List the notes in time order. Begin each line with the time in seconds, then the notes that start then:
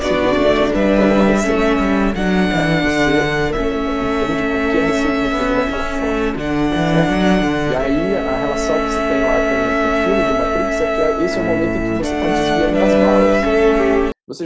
0.00 B3 D4 F#4 D5
0.35 A3
0.72 G3 B4 E5
1.42 A3 C#4 A4
1.79 G3
2.14 F#3 D4 F#5
2.52 E3
2.83 D3
3.52 A3 C#4 E5
5.31 B3
5.70 C#4
5.98 A3
6.35 D3 D4 F#5
6.75 E3
7.09 F#3
7.41 D3
7.78 A3 C#4 E5
11.34 A2
12.01 A3 D4 F#5
12.72 G3 B4 E5
13.40 A3 C#4 A4
13.77 G4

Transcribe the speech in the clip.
simplesmente executando uma receita. Né? Você é, entende por que a receita foi feita daquela forma, certo? E aí a relação que se tem lá com, com o filme do Matrix é que é, esse é o momento em que você está desviando das balas. Você